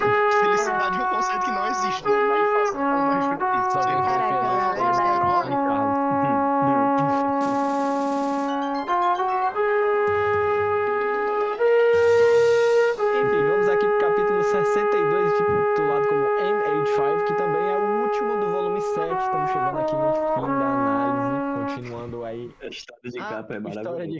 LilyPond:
\new Staff \with { instrumentName = "trombone" } { \time 4/4 \tempo 4 = 88 gis'4 fis'2 gis'4 | cis'4 fis'2 f'4 | cis'1~ | cis'4 f'8 fis'8 gis'2~ |
gis'4 ais'2 gis'4~ | gis'1~ | gis'1 | fis'4 dis'4 cis'2 | }